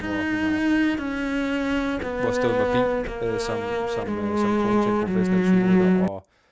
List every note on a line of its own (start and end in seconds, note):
0.00 0.98 D#4
0.98 2.00 C#4
2.02 3.04 B3
3.06 4.06 A#3
4.06 5.06 G#3
5.06 6.08 F#3